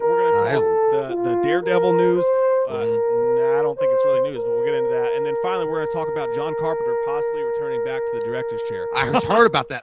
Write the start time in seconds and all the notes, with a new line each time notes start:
0.00 A#4
0.50 A4
1.08 F4
1.62 A#4
2.14 C5
2.70 A#4
3.76 C5
4.34 A#4